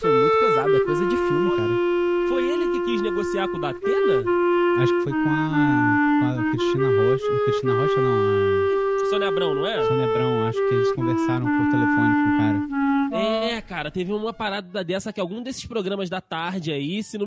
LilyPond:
\new Staff \with { instrumentName = "clarinet" } { \time 4/4 \tempo 4 = 142 a'4. g'8 f'2~ | f'1~ | f'4 g'4 f'2 | dis'4 d'2 dis'8 f'8 |
g'4 gis'4 g'2~ | g'2. a'4~ | a'4 g'4 e'4 d'4~ | d'2 cis'4 a4 | }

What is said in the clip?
foi muito pesado. É coisa de filme, Foi- cara. Foi ele que quis negociar com o da Atena? Acho que foi com a, com a Cristina Rocha. Cristina Rocha, não, a Sônia Abrão, não é? Sônia Abrão. Acho que eles conversaram por telefone com o cara. É, cara, teve uma parada dessa que algum desses programas da tarde aí, se não